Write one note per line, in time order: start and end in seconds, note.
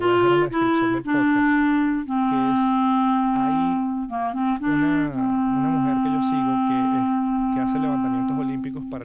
0.00 0.48 F4
0.50 1.01 E4
1.04 2.05 D4
2.05 4.09 C4
4.09 4.33 A#3
4.33 4.58 C4
4.59 5.10 D4
5.10 9.02 C4